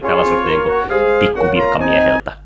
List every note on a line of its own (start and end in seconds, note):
0.01 0.23 C#4
0.01 0.67 F4
0.01 0.44 G#4
0.01 0.88 C#5
0.23 0.44 C4
0.44 0.88 A#3
0.44 0.89 A#4
0.67 0.89 F#4
0.88 1.34 G#3
0.88 1.34 G#4
0.88 1.34 C5
0.88 1.33 F5
1.34 1.78 A#3
1.34 1.56 F#4
1.34 1.76 C#5
1.34 1.57 F#5
1.56 1.78 F4
1.56 1.80 A#5
1.76 2.20 C4
1.76 2.20 D#4
1.76 2.20 D#5
1.76 2.20 G#5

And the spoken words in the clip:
tällaiselta niin kuin, pikkuvirkamieheltä